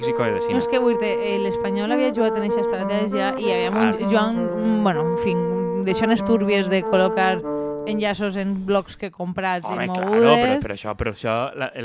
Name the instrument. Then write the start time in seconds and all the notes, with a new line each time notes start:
bassoon
0.00 A#3
1.86 D4
2.14 A3
2.46 A#3
2.77 G3
3.10 C4
3.40 A#3
3.70 A3
3.99 G3
4.34 F3
4.91 A#3
5.87 A3
6.15 G3
6.79 A3
7.41 D3